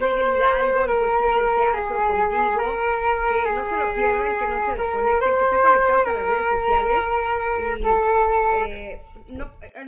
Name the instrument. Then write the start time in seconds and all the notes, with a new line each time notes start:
flute
0.00 C5
0.87 A#4
1.73 G#4
2.58 A#4
3.45 G#4
4.77 A#4
5.20 C5
6.04 A#4
7.83 A4